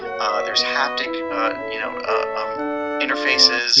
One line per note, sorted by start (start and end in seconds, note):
0.00 0.52 A#3
0.00 1.03 F#4
0.00 0.54 C#5
0.00 0.28 F#5
0.28 0.51 E5
0.51 1.04 B3
0.51 1.57 B4
0.51 1.02 D#5
1.02 1.28 E4
1.02 2.05 E4
1.02 2.55 E5
1.28 1.54 D4
1.56 1.81 C#4
1.56 1.82 A4
1.82 2.07 B3
1.82 2.06 B4
2.05 2.55 A3
2.05 3.08 A4
2.05 2.57 C#5
2.55 3.32 D4
2.55 3.07 D5
2.55 3.08 F#5
3.07 3.59 F4
3.07 3.58 A4
3.07 3.59 D5
3.35 3.59 C4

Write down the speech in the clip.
Uh, there's haptic, uh, you know, uh, um, interfaces.